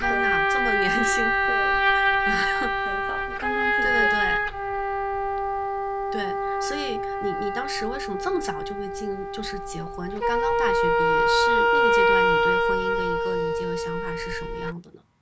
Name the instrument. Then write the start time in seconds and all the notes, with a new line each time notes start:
oboe
0.00 G4
3.41 G#4
4.51 G4
10.20 A#4